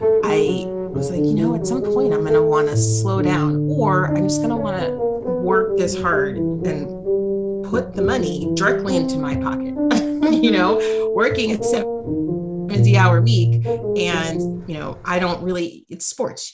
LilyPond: \new Staff \with { instrumentName = "tuba" } { \time 4/4 \tempo 4 = 132 a8 gis8 fis4 cis8 d8 e8 fis8 | gis4 a4 a,4 d4~ | d4 d'4 cis'8 b8 ais8 b8 | a8 g8 fis8 g8 e8 fis4 g8~ |
g4 fis8 g8 f8 e8 g8 c'8~ | c'4. d'4 dis'4 a8~ | a4. ais4 dis8 f4 | ais,2 ais8 gis8 fis8 f8 | }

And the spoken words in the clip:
I I was like, you know, at some point I'm going to want to slow down or I'm just going to want to work this hard and put the money directly into my pocket. you mm-hmm. know, working a 70 hour week and you know i don't really it's sports.